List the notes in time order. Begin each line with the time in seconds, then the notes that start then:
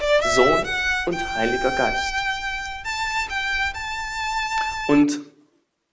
0.00 D5
0.21 E5
0.64 F#5
1.11 G5
2.84 A5
3.29 G5
3.74 A5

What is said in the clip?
Sohn und Heiliger Geist. Und